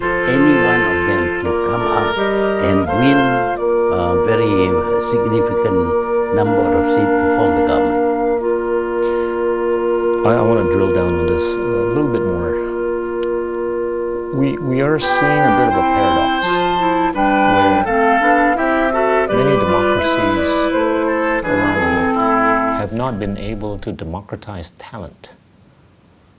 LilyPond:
<<
  \new Staff \with { instrumentName = "flute" } { \time 4/4 \tempo 4 = 84 c''2 d''4 dis''4 | f''4 d''2.~ | d''4 f''2~ f''8. d''16~ | d''1~ |
d''1~ | d''4 g''2 a''4 | g''4 f''4 e''4 d''4 | e''8 d''8 c''4 b'8 a'4. | }
  \new Staff \with { instrumentName = "oboe" } { \time 4/4 a'2 ais'2 | c''4 ais'2.~ | ais'1~ | ais'1~ |
ais'1~ | ais'4 g'4 c''2 | b'4 a'4 g'8 a'8 b'4~ | b'4. a'8 gis'4 e'4 | }
  \new Staff \with { instrumentName = "clarinet" } { \time 4/4 f'2. g'4 | f'1~ | f'4 d'2~ d'8. f'16~ | f'1~ |
f'1~ | f'4. d'8 e'4 f'8 e'8 | d'4 c'8 d'8 e'8 fis'8 g'8 f'8 | e'2 d'8 c'4. | }
  \new Staff \with { instrumentName = "bassoon" } { \time 4/4 f2 ais8 a8 g4 | a4 ais2.~ | ais1~ | ais1~ |
ais1~ | ais4 b4 c'4 f4 | g4 a8 b8 c'4 g4 | gis4 a4 e4 a,4 | }
>>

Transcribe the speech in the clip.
any one of them to come up and win a very significant number of seats to form the government. I, I want to drill down on this a little bit more. We, we are seeing a bit of a paradox where many democracies around the world have not been able to democratize talent.